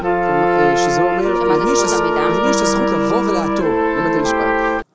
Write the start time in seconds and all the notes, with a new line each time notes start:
0.00 F3 F4 A4 F5
1.23 A#3 A#4 D5
1.82 A3
2.41 G3 E4
3.60 A3 A4 C5
4.23 G4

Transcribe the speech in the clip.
כלומר, אה, שזה אומר... שמה זה זכות עמידה? למי יש הזכות לבוא ולעתור לבית המשפט.